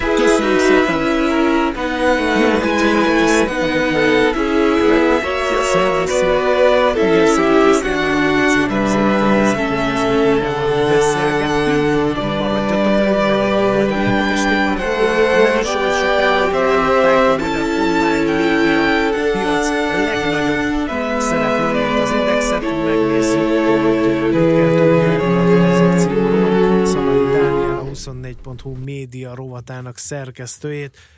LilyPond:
<<
  \new Staff \with { instrumentName = "violin" } { \time 4/4 \tempo 4 = 69 e''2 fis''4 gis''4 | fis''4 e''2 d''4 | e''4 fis''4 e''2 | fis''2 d''2 |
g''4 fis''4 g''4 e''4 | a''4 g''4 fis''2 | e''4 d''4 cis''2 | b'4 cis''4 a'4 gis'4 | }
  \new Staff \with { instrumentName = "violin" } { \time 4/4 b'4. ais'8 b'2~ | b'8 a'8 gis'4 cis''4 b'4 | a'8 g'8 fis'4 b'4 a'4~ | a'2 b'2~ |
b'4 c''4 d''4 c''4 | a'1 | b'2 a'2 | gis'2~ gis'8 fis'4 f'8 | }
  \new Staff \with { instrumentName = "viola" } { \time 4/4 gis'8 fis'8 e'4 dis'4 e'4 | dis'4 e'4 fis'2 | e'4 d'2 cis'4 | d'2. g'4 |
d'4 a'4 g'2 | e'2 d'2 | b2 e'2~ | e'8. dis'16 cis'2. | }
  \new Staff \with { instrumentName = "cello" } { \time 4/4 e'8 dis'8 cis'4 b8 a8 gis8 a8 | b4 cis'8 b8 ais4 b4 | cis'4 d'4 g4 a4 | d2 g2~ |
g4 a4 b4 c'4 | cis'2 d'2 | gis2 a2 | e4 f4 fis4 cis4 | }
>>